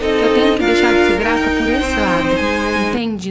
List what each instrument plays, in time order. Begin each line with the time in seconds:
0.00 cello C4, viola D#4, violin A4 D#5
0.58 cello D4, viola F4, violin A#4 F5
1.20 viola D#4, cello D#4, violin G5
1.77 cello C4, violin C5
2.35 cello G#3, violin G#5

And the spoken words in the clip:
que eu tenho que deixar de ser grata por esse lado. Entende?